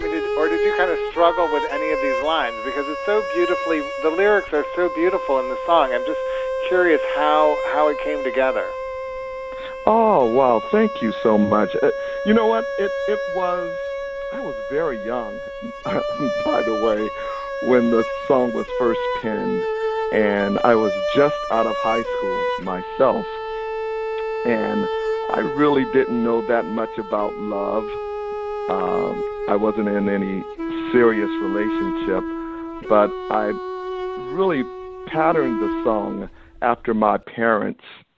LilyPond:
\new Staff \with { instrumentName = "violin" } { \time 4/4 \tempo 4 = 53 gis'4 ais'8 c''8 cis''2 | c''1~ | c''4 cis''2.~ | cis''2 d''4 cis''4~ |
cis''8 b'8 a'4 d''4 cis''8 b'8 | a'1 | gis'2. e'4~ | e'4 fis'2 e'4 | }